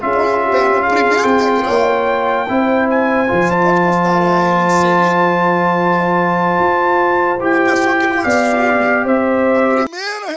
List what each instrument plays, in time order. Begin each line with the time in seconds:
0.00 tuba C#4, trombone F4, horn G#4, trumpet E5
0.43 horn G4
0.82 horn G#4, trumpet F5
1.23 tuba C4, trumpet G5
1.63 tuba A#3, horn C#5
2.48 tuba C4, trombone E4, horn C5
2.89 trumpet G#5
3.27 tuba F3, trombone F4
3.50 trumpet A5
6.59 tuba F4
7.40 tuba E4, trombone G4, trumpet G5
8.23 tuba B3, horn D5, trumpet F5
9.04 tuba C4, horn C5, trumpet E5